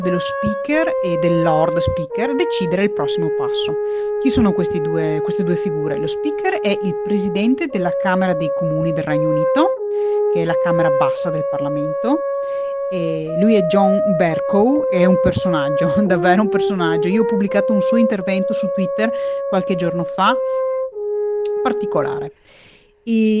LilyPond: \new Staff \with { instrumentName = "horn" } { \time 4/4 \tempo 4 = 86 cis''4 c''2 ais'4 | gis'1~ | gis'2. cis''4~ | cis''4 c''4 gis'4 c''4 |
cis''2. dis''4~ | dis''8 cis''8 c''4 cis''4 f'8 g'8 | gis'8 ais'8 c''4 cis''2~ | cis''4 c''4 gis'2 | }